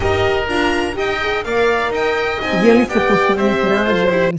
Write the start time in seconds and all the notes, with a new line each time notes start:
0.00 D#4 G4 A#4 D#5
0.48 D4 F4 A#5
0.94 D#4 G4 D#5 G5
1.21 G#4
1.44 A#3 A#4 D5 F5
1.90 D#4 D#5 G5
2.40 C4 D#4 G#5
2.63 F4
2.88 B3 G4 D5 G5
3.35 C4 C5 E5
3.84 F4 A4 C5
4.08 E4 G4